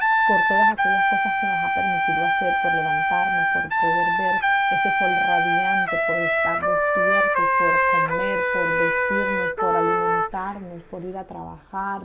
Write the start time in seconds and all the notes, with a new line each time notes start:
0.00 A5
0.77 G5
3.70 A5
4.42 G5
5.87 E5
6.61 D5
7.34 C5
8.09 B4
9.58 A4